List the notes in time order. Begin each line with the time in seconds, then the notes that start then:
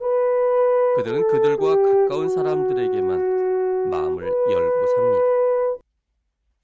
0.00 B4
1.06 A4
1.58 G4
2.09 F#4
4.21 B4